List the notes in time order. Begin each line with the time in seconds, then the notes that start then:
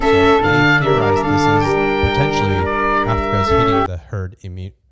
0.00 A3 C#4 A4 E5
0.41 D3 D4 F5
0.80 G3 A#4 E5
1.00 F5
1.15 E5
1.22 D3 A4 F5
1.60 G3 A#4 G5
2.65 D5
3.07 E5
3.45 A3 C#4 A4
3.70 G4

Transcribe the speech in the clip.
So they theorize this is potentially Africa's hitting the herd immu-